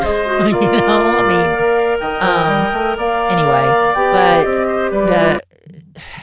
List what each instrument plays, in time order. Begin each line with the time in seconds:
0.00 bassoon G#3, clarinet G#4, oboe C5, flute D#5
0.26 clarinet F#4
0.49 bassoon A#3, clarinet F4, oboe D5, flute F5
1.53 clarinet A#4
1.99 bassoon D#3, oboe D#5, flute G5
2.21 bassoon F3
2.46 bassoon G3
2.72 bassoon A3
2.97 bassoon A#3, oboe D5, flute F5
3.94 bassoon B3, clarinet G4, flute G5
4.41 bassoon C4, flute D#5
4.67 oboe C5
4.91 bassoon G3, oboe B4, flute D5
5.16 clarinet F4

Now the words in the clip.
you know, I mean, um, anyway, but the